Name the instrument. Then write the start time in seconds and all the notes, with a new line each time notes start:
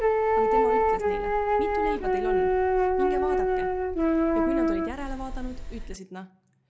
flute
0.00 A4
0.99 G#4
1.99 F#4
3.94 E4